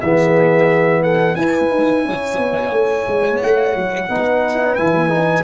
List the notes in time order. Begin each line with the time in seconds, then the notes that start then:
0.00 E3 B3 G#4 E5
1.02 A4 F#5
1.35 E4 B4 G#5
1.70 D#4
2.04 C#4 C#5
2.37 B3
2.71 A3
3.07 G#3
3.42 A3 F#5
3.75 F#3
4.09 B3 D#4 B4
4.75 E3 E4 G#5
5.09 D#4